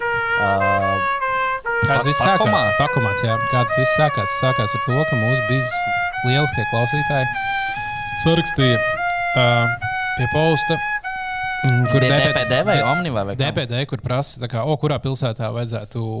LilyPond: \new Staff \with { instrumentName = "trumpet" } { \time 4/4 \tempo 4 = 147 ais'4. c''8 cis''4 c''4 | ais'4 cis''4 dis''4 b'4 | cis''4 dis''4 cis''2 | dis''2 f''4 fis''4 |
gis''2 g''4 gis''4~ | gis''4 dis''4 f''2 | fis''4 gis''2 fis''4~ | fis''4 dis''2 f''4 | }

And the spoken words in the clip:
Uh, Kā tas viss sākās? pakomāts. Jā. Kā tas viss sākās? Sākās ar to, ka mūsu biznesa lieliskie klausītāji sarakstīja uh, pie posta. mm, Kur bija DPD vai Omnivā vai? DPD, kur prasa, tā kā, o, kurā pilsētā vajadzētu,